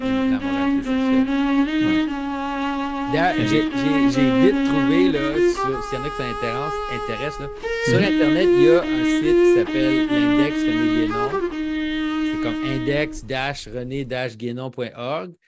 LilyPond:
\new Staff \with { instrumentName = "viola" } { \time 4/4 \tempo 4 = 146 c'4 cis'4 c'4 cis'4 | dis'4 cis'2. | dis'4 cis'4 c'4 cis'4~ | cis'8 dis'8 f'8 g'8 gis'2~ |
gis'2~ gis'8 ais'4 dis'8~ | dis'8 f'4 dis'4 f'4 dis'8~ | dis'8 d'4 dis'4. gis'8 g'16 f'16 | dis'1 | }